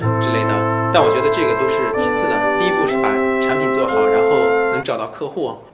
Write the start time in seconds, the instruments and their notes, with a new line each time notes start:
0.00 tuba A2, trombone C4, horn E4, trumpet A4
0.97 tuba A3, trombone E4, horn A4, trumpet C5
1.93 tuba B3, trombone D4, trumpet D5
2.41 horn G4
2.87 tuba C4, trombone C4, trumpet E5
3.87 tuba A3, horn A4, trumpet F5